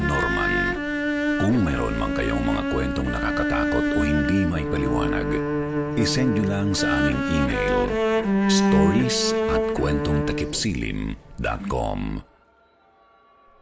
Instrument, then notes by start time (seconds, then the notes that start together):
cello
0.00 F4
0.74 D4
1.55 C#4
3.05 D4
4.52 D3
6.77 D4
7.12 C#4
7.51 B3
7.88 A3
8.24 G3
9.01 A3
9.77 D3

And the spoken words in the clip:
Norman. Kung mayroon man kayong mga kwentong nakakatakot o hindi maipaliwanag, isend nyo lang sa aming email stories at kwentongtakipsilim.com